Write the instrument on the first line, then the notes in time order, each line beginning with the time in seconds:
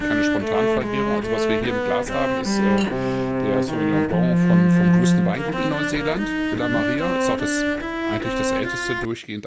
cello
0.00 D4
0.40 A3
0.82 G#3
1.23 A3
1.66 B3
2.08 C4
2.44 G3
2.90 C3
3.68 D#3
4.12 F3
5.35 A#3
5.52 C4
5.72 D4
5.96 A#3
6.17 D#4
6.58 D4
6.98 C4
7.38 D4
7.80 E4
8.23 C4
8.64 F4